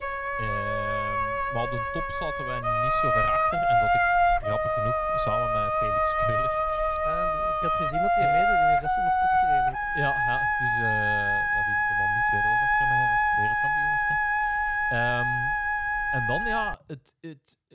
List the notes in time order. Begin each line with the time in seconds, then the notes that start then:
0.00 C#5
2.62 D#5
3.51 F5
4.42 D#5
7.92 F5
8.82 F#5
9.73 G#5